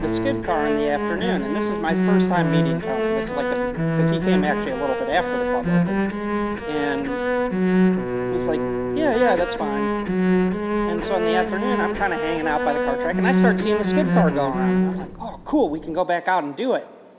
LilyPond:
\new Staff \with { instrumentName = "cello" } { \time 4/4 \tempo 4 = 128 a,4 a4 gis8 fis8 gis4 | fis4 e4 a4 b4 | e4 fis8 gis8 ais4 b4 | f8 g8 gis4 ais4 b4 |
fis4 b,2~ b,8 b8 | ais8 gis4 fis4 gis4 a8~ | a8 gis4 ais4 b4. | fis4 gis8 fis8 f8 cis8 fis4 | }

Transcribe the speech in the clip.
the skid car in the afternoon? And this is my first time meeting Tony. This is like a, because he came actually a little bit after the club opened. And he's like, yeah, yeah, that's fine. And so in the afternoon, I'm kind of hanging out by the car track, and I start seeing the skid car go around. And I'm like, oh, cool, we can go back out and do it.